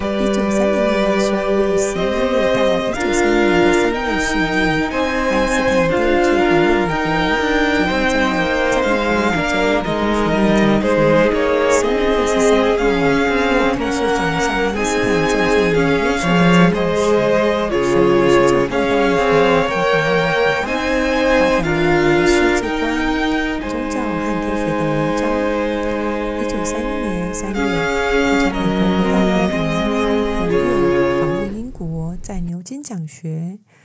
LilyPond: <<
  \new Staff \with { instrumentName = "violin" } { \time 4/4 \tempo 4 = 61 d''2 dis''4 f''4 | g''4 gis''4 f''4 g''4~ | g''4 f''4 dis''4 c''8 cis''8 | dis''4 f''4 fis''4 gis''4 |
f''4 dis''4 cis''4 f''4 | g''4 gis''4 f''4 g''4 | gis''1 | f''4 dis''2 cis''4 | }
  \new Staff \with { instrumentName = "violin" } { \time 4/4 b'2 c''4 ais'4~ | ais'4 c''4. ais'4. | c''4. ais'4. gis'4~ | gis'2 ais'4 gis'4~ |
gis'8 cis''8 c''4 gis'4 cis''4~ | cis''4 c''4 ais'2 | c''1 | gis'4 ais'4 gis'2 | }
  \new Staff \with { instrumentName = "viola" } { \time 4/4 g'2. f'4 | dis'2 f'4 dis'4~ | dis'4. d'8 dis'2~ | dis'8 c'8 cis'2 dis'4 |
cis'8 gis'4. f'4 gis'4 | ais'4 dis'4 f'4 dis'4~ | dis'1 | cis'4. c'16 ais16 c'4 f'4 | }
  \new Staff \with { instrumentName = "cello" } { \time 4/4 g2 c'4 d'4 | dis'4 c'4 d'4 dis'8 d'8 | c'8 ais8 gis8 ais8 gis8 g8 gis8 ais8 | c'4 cis'8 c'8 ais4 c'4 |
cis'8 f8 gis4 cis4 cis'8 c'8 | ais4 c'4 d'4 dis'4 | gis1 | cis'4 fis4 gis4 cis4 | }
>>